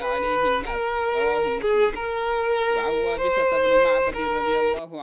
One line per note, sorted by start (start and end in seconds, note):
0.00 0.63 B4
0.65 1.60 A#4
1.61 1.93 G#4
1.95 3.17 A#4
3.17 4.12 C5
4.13 4.77 A#4